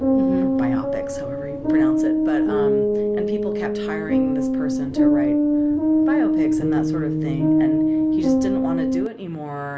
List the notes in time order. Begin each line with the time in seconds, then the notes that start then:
0.00 C4
0.80 C#4
1.64 D#4
2.45 G#3
4.08 C4
4.95 D4
5.76 D#4
6.59 D#3
7.39 D#4
8.23 C4